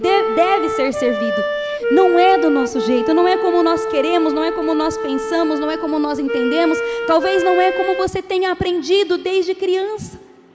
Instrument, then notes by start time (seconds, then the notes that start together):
clarinet
0.00 A4
0.92 D5
1.80 A#4
2.69 A4
6.25 A#4
7.18 C5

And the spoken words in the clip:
deve ser servido. Não é do nosso jeito, não é como nós queremos, não é como nós pensamos, não é como nós entendemos, talvez não é como você tenha aprendido desde criança.